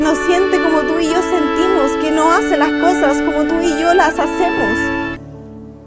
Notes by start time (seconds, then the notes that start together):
0.00 D4 F#4 A4 D5
1.04 C#4 E4 E5
2.05 D4 F#5
3.62 G5
4.13 C#4 E4 A5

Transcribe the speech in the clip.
no siente como tú y yo sentimos, que no hace las cosas como tú y yo las hacemos.